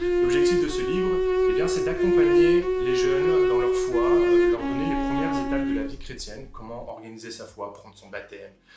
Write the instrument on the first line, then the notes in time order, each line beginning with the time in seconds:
viola
0.00 F4
0.68 F#4
1.97 F4
2.61 F#4
3.92 F4
4.59 C#4